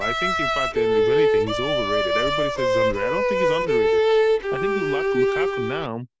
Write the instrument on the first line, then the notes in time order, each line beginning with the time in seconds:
violin
0.00 E5
0.74 A4
1.46 D5
2.56 C5
2.94 B4
3.67 A4
4.42 G4